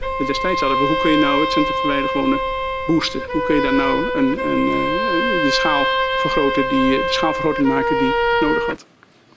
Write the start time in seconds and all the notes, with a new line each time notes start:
0.01 C5
3.27 B4
4.36 C5
7.64 A#4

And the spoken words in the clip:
we destijds hadden. Hoe kun je nou het Centrum voor Veilig Wonen boosten? Hoe kun je daar nou een, een, de schaal vergroten, die, de schaalvergroting maken die het nodig had?